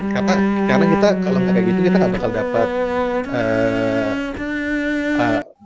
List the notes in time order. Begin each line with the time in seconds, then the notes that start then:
0.00 G3
1.05 F#3
2.17 B3
3.24 C#4
4.37 D4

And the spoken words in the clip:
karena karena kita kalau nggak kayak gitu kita nggak bakal dapat eh eh,